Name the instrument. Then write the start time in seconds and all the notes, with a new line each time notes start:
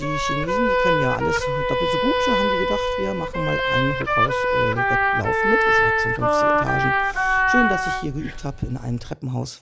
oboe
0.00 C#5
0.46 B4
1.19 A#4
1.40 B4
3.33 C5
4.06 D5
4.28 B4
4.76 G4
5.23 A4
6.20 D4
6.65 G4
7.14 F#4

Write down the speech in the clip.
die Chinesen, die können ja alles doppelt so gut. Haben die gedacht, wir machen mal einen Hochhaus-Wettlauf äh, mit 56 Etagen. Schön, dass ich hier geübt habe in einem Treppenhaus,